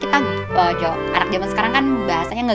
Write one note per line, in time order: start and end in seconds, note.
0.00 0.45 G3
0.00 0.45 G4
0.00 0.46 B4
0.00 1.87 D5
0.46 0.91 F#3
0.46 0.92 A4
0.46 0.71 A4
0.71 0.90 B4
0.90 1.35 D3
0.90 1.15 G4
0.90 1.37 C5
1.18 1.41 F#4
1.35 1.82 G3
1.35 2.30 G4
1.35 1.85 B4
1.84 2.30 C3
1.84 2.30 C5
1.84 2.30 E5